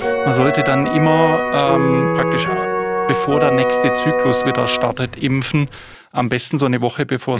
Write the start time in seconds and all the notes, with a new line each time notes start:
0.00 A#3 F#4 C#5 F#5
0.40 E5
0.82 B3 B4 D#5
1.65 E3 G#4 C#5
2.45 F#3 F#4 A#4
3.29 B3 B4 D#5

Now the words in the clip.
Man sollte dann immer ähm, praktisch bevor der nächste Zyklus wieder startet, impfen. Am besten so eine Woche, bevor mhm.